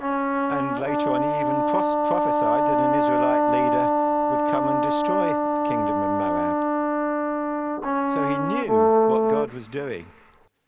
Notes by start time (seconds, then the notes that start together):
0.00 C#4
0.83 D4
7.83 C#4
8.66 A3